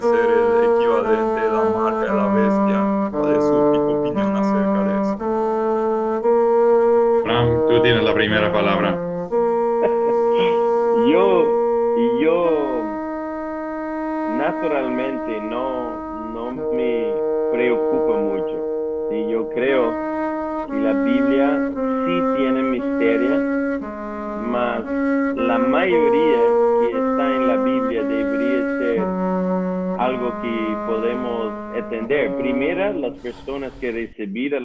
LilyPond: \new Staff \with { instrumentName = "bassoon" } { \time 4/4 \tempo 4 = 58 ais4 a4 g4 d4 | g4 a4 ais4 dis4 | f4 ais2. | dis'1 |
dis2. dis'4 | cis'4 c'4 cis'4 gis4 | cis'8 c'8 ais4 c'4 cis'4 | fis4 gis2 cis4 | }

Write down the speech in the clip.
ser el equivalente de la marca de la bestia. ¿Cuál es su opinión acerca de eso? Bram, tú tienes la primera palabra. yo, yo naturalmente no, no me preocupa mucho. Y yo creo que la Biblia sí tiene misterio, mas la mayoría que está en la Biblia debería ser algo que podemos entender. Primero, las personas que recibieron